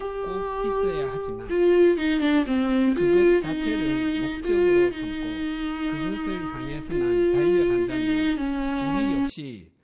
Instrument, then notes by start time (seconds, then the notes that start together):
viola
0.00 G4
1.49 F4
1.97 D#4
2.20 D4
2.46 C4
2.96 F4
3.42 D#4
4.44 F4
4.91 D#4
6.90 F4
7.89 D#4
8.37 C#4